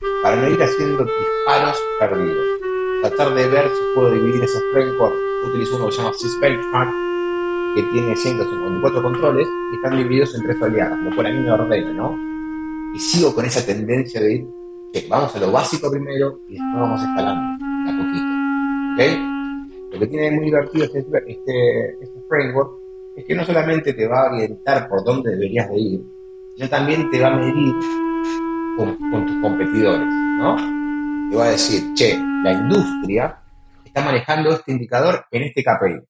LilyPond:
\new Staff \with { instrumentName = "clarinet" } { \time 4/4 \tempo 4 = 58 g'4 a'4 g'8 fis'8 g'4~ | g'2 f'2~ | f'2 dis'2~ | dis'4 f'2. |
c'4 cis'2 fis'4~ | fis'1~ | fis'2 e'2 | d'2. cis'4 | }